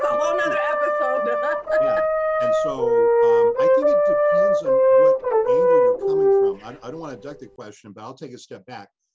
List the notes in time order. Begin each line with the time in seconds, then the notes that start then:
0.00 D5
1.67 D#5
2.77 A#4
3.55 C5
3.82 D5
4.64 C5
5.22 B4
5.31 A4
5.45 B4
6.00 G4